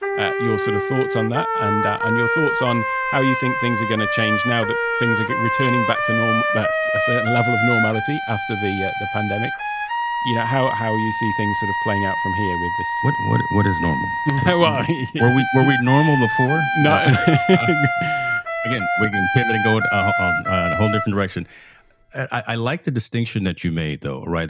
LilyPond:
\new Staff \with { instrumentName = "trumpet" } { \time 4/4 \tempo 4 = 91 g'2 a'4 ais'4 | c''2 d''4 ais'4 | c''4 d''4 dis''4 f''4 | g''2~ g''8 gis''8 ais''4~ |
ais''1~ | ais''2. g''4 | a''4 g''4 f''2 | e''8 f''8 g''4 f''4 e''4 | }